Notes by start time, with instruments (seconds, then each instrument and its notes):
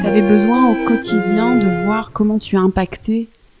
0.00 tuba A#3, viola F4, horn C#5, trumpet G5
0.53 tuba C4, viola E4, horn C5
0.77 horn A#4
1.01 tuba F3, viola F4, horn G#4, trumpet F5
1.52 tuba C#3